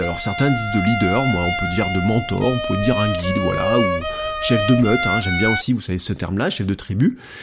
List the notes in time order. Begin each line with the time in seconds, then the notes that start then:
0.00 F5
2.40 D#5
3.22 C#5
4.00 D#5
4.84 F5
5.22 F#5